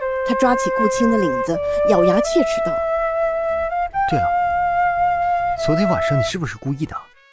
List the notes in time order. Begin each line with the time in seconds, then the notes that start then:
0.00 C5
1.52 D5
2.24 E5
3.69 F5
3.93 G5
4.10 F5
5.56 E5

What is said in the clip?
他抓起顾青的领子，咬牙切齿道：“对了，昨天晚上你是不是故意的？